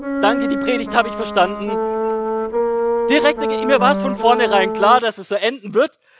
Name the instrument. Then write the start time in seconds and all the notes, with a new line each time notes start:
bassoon
0.00 C#4
0.84 G#3
1.66 A3
2.51 A#3
3.35 A3
3.77 G3
4.17 A3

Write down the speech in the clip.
danke, die Predigt habe ich verstanden. Direkt, mir war es von vornherein klar, dass es so enden wird,